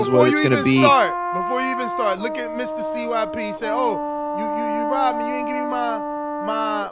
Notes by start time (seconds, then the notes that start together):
0.00 G4
0.75 F4
2.18 D#4
3.60 D4